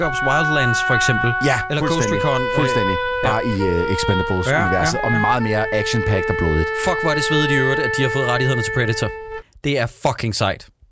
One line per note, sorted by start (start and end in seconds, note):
0.00 1.78 F#4
1.81 3.59 B4
3.59 4.48 A#4
4.50 4.92 F#4
4.92 5.37 G#4
5.39 9.42 A4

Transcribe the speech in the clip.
Ops Wildlands, for eksempel. Ja, Eller Ghost fuldstændig. Recon, øh, Fuldstændig. ja. Bare i uh, Expendables-universet, ja, ja. og meget mere action-packed og blodigt. Fuck, var det svedigt i øvrigt, at de har fået rettighederne til Predator. Det er fucking sejt.